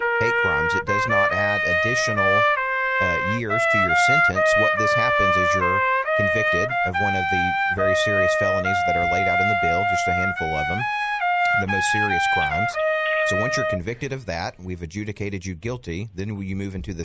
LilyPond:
\new Staff \with { instrumentName = "trumpet" } { \time 4/4 \tempo 4 = 139 ais'2 c''8 d''8 dis''4~ | dis''4 d''4 c''2 | e''4 f''4 dis''4 d''4~ | d''4 c''4 dis''4. f''8 |
g''2 dis''2 | f''1 | fis''4 gis''4 f''4 gis''4 | g''4 f''8 dis''2~ dis''8 | }